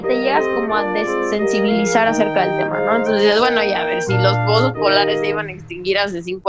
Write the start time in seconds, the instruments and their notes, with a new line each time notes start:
0.00 tuba G3, trombone A#3, horn G4, trumpet D#5
0.33 tuba A3, trombone C4
0.51 tuba G#3
0.68 tuba A#3, trombone D4, horn F4, trumpet D5
1.02 tuba G#3, trombone C4
1.37 tuba G3, trombone A#3, horn G4, trumpet D#5
1.67 tuba F3, horn G#4, trumpet F5
2.02 tuba D#3, trombone D#4, horn A#4, trumpet G5
2.36 horn G4
2.69 tuba G#3, horn C5, trumpet F5
3.05 trumpet G5
3.23 trumpet G#5
3.38 tuba A#3, horn A#4, trumpet G5
4.07 tuba A#2, trombone D4, trumpet F5
4.42 horn G#4
4.72 tuba D#3, trombone A#3, horn G4, trumpet D#5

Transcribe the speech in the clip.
te llegas como a desensibilizar acerca del tema, ¿no? Entonces dices, bueno, ya a ver, si los osos polares se iban a extinguir hace cinco